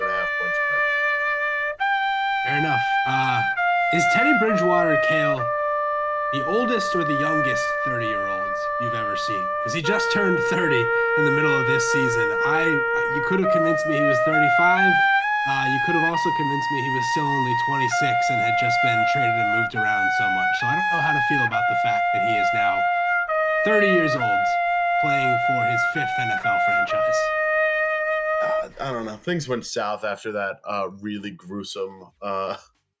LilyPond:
\new Staff \with { instrumentName = "trumpet" } { \time 4/4 \tempo 4 = 67 d''2 g''2 | f''4 dis''4 d''2~ | d''2. ais'4~ | ais'2. dis''4 |
f''8 g''8 gis''4 ais''2 | f''2 fis''4 gis''4 | f''2 dis''4 f''4~ | f''4 fis''8 f''8 dis''2 | }